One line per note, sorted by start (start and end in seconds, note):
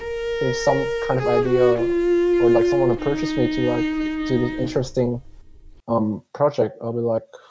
0.00 1.19 A#4
1.19 1.45 G#4
1.45 1.75 F#4
1.78 2.98 F4
2.98 4.78 D#4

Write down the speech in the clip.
if some kind of idea or like someone approaches me to like to this interesting um project, I'll be like,